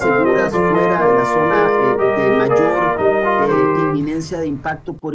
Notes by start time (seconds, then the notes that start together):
0.00 A3 C4 C5 F5
0.23 G3 A#4 D#5
0.51 F3 F4 A4 D5
0.74 D#5
0.96 A#3 A#4 D5
1.50 G#3
1.97 G3 G4 D#5
2.24 G#3
2.48 A#3 G#4 D5
2.73 F4
2.96 G3 D#4 D#5
3.24 F4
3.46 D#3 G4 C5